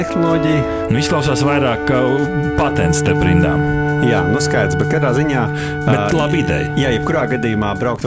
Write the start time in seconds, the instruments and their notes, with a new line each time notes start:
0.00 double bass C#4, clarinet E4 E5, horn A4
0.92 double bass D4, clarinet D4 F#5
2.70 double bass D3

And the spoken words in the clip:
tehnoloģija? Nu, izklausās vairāk kā patents te rindām. Jā, nu skaidrs, bet katrā ziņā. Bet uh, labi ideja. Jā, jebkurā gadījumā braukt